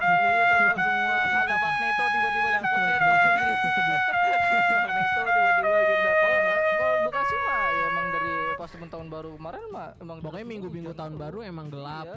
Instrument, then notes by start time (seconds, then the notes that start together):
trumpet
0.00 F5
0.77 F#5
1.47 G#5
2.62 F#5
3.00 F5
3.37 F#5
4.12 F5
4.88 F#5
5.25 F5
5.62 D#5
7.12 C#5